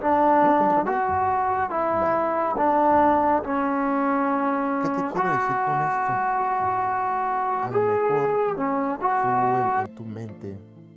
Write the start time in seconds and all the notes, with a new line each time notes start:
0.00 D4
0.85 F#4
1.69 E4
2.57 D4
3.43 C#4
5.16 F#4
7.71 G#4
8.56 C#4
9.01 F#4